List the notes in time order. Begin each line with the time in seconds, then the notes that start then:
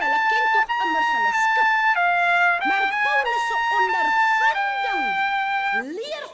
0.00 A5
0.68 A#5
1.33 A5
1.95 F5
2.60 G5
2.91 G#5
3.25 A#5
3.89 A5
4.54 G5